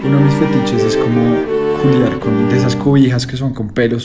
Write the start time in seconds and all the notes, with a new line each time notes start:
0.00 G3 D4 G4 A#4
0.74 C3 D#4 A4
1.12 D3 G4
1.28 D#3
1.44 D3 A3 F#4 A4
1.82 C4
2.20 G2 A#3 D4 G4